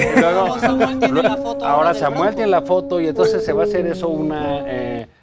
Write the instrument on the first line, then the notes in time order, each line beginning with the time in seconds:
tuba
0.00 A#3
0.66 C4
1.28 C#4
3.15 A3
3.47 G#3
3.75 F#3
4.40 C#4